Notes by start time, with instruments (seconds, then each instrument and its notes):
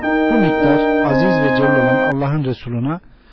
0.00 trombone D#4, tuba D#4, horn A#4, trumpet G5
0.58 tuba D4
1.07 tuba C4, horn C5, trumpet G#5
1.61 trumpet G5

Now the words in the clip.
Bu miktar aziz ve celil olan Allah'ın Resuluna